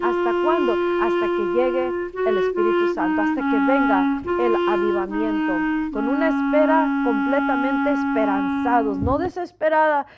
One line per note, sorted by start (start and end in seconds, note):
0.00 2.10 F4
2.13 2.52 F#4
2.52 2.94 F4
2.94 3.35 D#4
3.35 4.20 C#4
4.24 5.07 F4
5.07 5.90 D#4
5.90 9.28 C#4